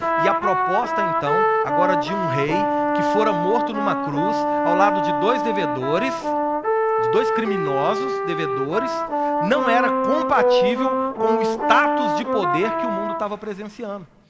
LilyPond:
\new Staff \with { instrumentName = "trombone" } { \time 4/4 \tempo 4 = 145 e'4 fis'4 e'4 a'4 | d'4 e'4 d'2~ | d'4 cis'4 d'2~ | d'2 e'4 d'4 |
a'2 g'2~ | g'4 e'4 d'4 c'4~ | c'4 b4 c'4 a4 | d'4. c'8 f'8 e'4. | }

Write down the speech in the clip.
e a proposta então, agora de um rei que fora morto numa cruz, ao lado de dois devedores, de dois criminosos devedores não era compatível com o status de poder que o mundo estava presenciando.